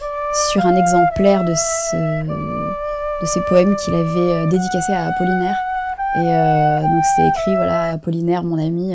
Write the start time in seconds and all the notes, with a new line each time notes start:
0.00 D5
0.57 F5
1.10 E5
2.27 D5
4.53 F#5
5.97 G5
6.23 F#5
6.82 G5
7.36 E5